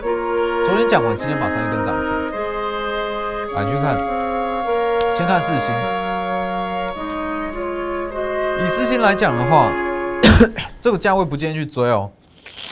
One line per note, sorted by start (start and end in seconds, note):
0.00 1.16 A#3
0.00 1.19 F4
0.00 1.19 A#4
0.00 1.15 C#5
1.16 2.31 C4
1.16 2.33 D#4
1.16 1.75 G#4
1.16 3.48 D#5
1.75 2.31 A#4
2.31 3.49 G#3
2.31 4.63 G#4
2.31 3.46 C5
3.47 4.07 C#4
3.47 8.09 C#5
3.47 6.94 F5
4.07 4.64 C4
4.64 5.23 A#3
4.64 6.94 A#4
5.23 5.79 G#3
5.79 6.95 F#3
6.94 9.26 G#3
6.94 7.52 D#4
6.94 7.52 D#5
7.52 8.09 F4
7.52 8.12 C#5
8.10 9.26 F#4
8.10 9.25 C5
8.10 9.22 D#5
9.22 10.43 C#3
9.22 10.41 F4
9.22 10.40 G#4
9.22 10.37 C#5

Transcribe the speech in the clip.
昨天讲完，今天马上一根涨停。啊，你去看，先看四星。以四星来讲的话，这个价位不建议去追哦。